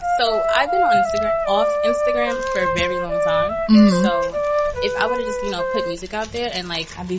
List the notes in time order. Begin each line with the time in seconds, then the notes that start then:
0.00 F5
0.22 E5
0.65 F5
1.04 E5
1.45 D5
2.25 C5
3.08 D5
3.48 E5
3.73 D5
3.90 C5
4.32 D5
4.73 B4
5.56 C5